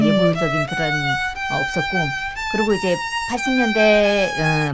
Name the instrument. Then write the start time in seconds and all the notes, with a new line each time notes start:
violin
0.00 D5
0.34 E5
0.67 F#5
1.35 G5
2.35 A5
2.69 A#5
3.36 G5
4.02 G#5